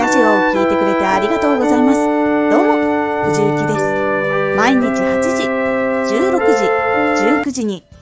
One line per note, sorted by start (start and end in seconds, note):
0.00 0.53 D#4
0.00 0.53 F#4
0.00 1.07 B4
0.00 0.54 A5
0.53 1.06 E4
0.53 1.60 E4
0.53 1.61 G5
1.09 1.60 C#4
1.09 3.74 A4
1.60 3.19 D4
1.60 4.26 D4
1.60 3.74 F#5
3.22 3.72 D3
3.72 4.79 G3
3.72 4.79 B4
3.72 4.80 D5
4.31 6.37 G4
4.79 6.39 C4
4.79 7.44 C5
4.79 6.39 E5
6.37 6.92 A3
6.37 7.43 A4
6.37 7.44 F5
6.93 7.44 D4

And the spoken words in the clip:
ラジオを聴いてくれてありがとうございます。どうも、藤幸です。毎日8時、16時、19時に